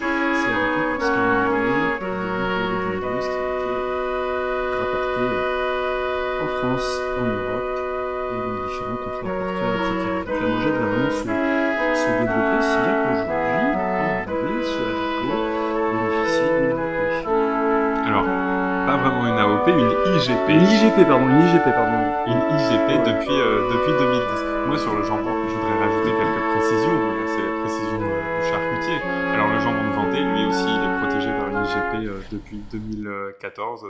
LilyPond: <<
  \new Staff \with { instrumentName = "flute" } { \time 4/4 \tempo 4 = 60 cis''2. dis''4~ | dis''1~ | dis''4~ dis''16 cis''4 b'4 e''8.~ | e''2~ e''16 b'4 cis''8.~ |
cis''16 b'4 a'2 d''8.~ | d''16 e''4 fis''4 e''4 d''8.~ | d''4~ d''16 cis''2~ cis''8. | b'4 cis''4 a'4 gis'4 | }
  \new Staff \with { instrumentName = "oboe" } { \time 4/4 gis'4 fis'8 gis'8 ais'4 b'4~ | b'1~ | b'4~ b'16 ais'4 b'8 ais'8 gis'8.~ | gis'16 fis'4 gis'8 a'8 b'4. a'16~ |
a'8. gis'8 e'4 fis'4. b'16~ | b'16 a'2. b'8.~ | b'4~ b'16 a'2~ a'8. | gis'2~ gis'8 fis'4 f'8 | }
  \new Staff \with { instrumentName = "clarinet" } { \time 4/4 e'8 dis'8 cis'4 fis'2~ | fis'1~ | fis'4.~ fis'16 e'8 dis'4 e'8 dis'16~ | dis'16 cis'4 b4 e'4.~ e'16~ |
e'4~ e'16 cis'2 b8 g'16~ | g'16 fis'8 e'8 d'4 e'4 fis'8.~ | fis'16 e'2.~ e'8.~ | e'4 cis'2. | }
  \new Staff \with { instrumentName = "bassoon" } { \time 4/4 cis'8 b8 ais4 fis4 b4~ | b1~ | b4~ b16 fis4 gis4 cis'8 b16~ | b16 a4 e8 fis8 gis4 a8.~ |
a16 e4 a4 fis4 b8.~ | b16 cis'4 d'4 cis'4 b8.~ | b16 gis4 a2~ a8. | e4 f4 fis4 cis4 | }
>>